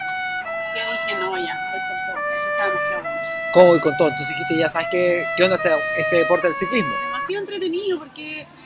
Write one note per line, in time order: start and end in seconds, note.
0.00 0.43 F#5
0.44 1.30 E5
1.31 2.15 F#5
2.15 3.01 D5
3.03 3.84 E5
3.84 4.70 F#5
4.73 5.58 E5
5.58 6.41 D#5
6.41 7.27 C#5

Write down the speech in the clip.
que dije, no, ya, voy con todo. Esto está demasiado bueno. ¿Cómo voy con todo? Entonces dijiste, ya sabes qué, qué onda este, este deporte del ciclismo. Demasiado entretenido porque